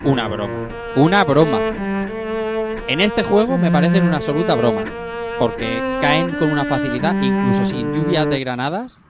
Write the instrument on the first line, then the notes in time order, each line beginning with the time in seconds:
cello
0.02 A#2
0.70 A#3
1.38 A3
1.77 G3
2.07 A3
2.78 A#3
3.48 F3
4.16 A3
4.88 A#3
5.62 C4
6.29 D4
7.00 G3
7.72 D3